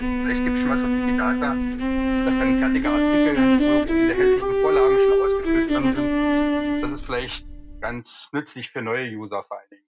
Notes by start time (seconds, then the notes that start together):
0.00 B3
1.79 C4
2.84 D4
3.35 C4
3.59 D4
3.88 E4
4.13 F#4
4.40 G4
5.44 E4
5.68 D4
5.81 C4
5.95 D4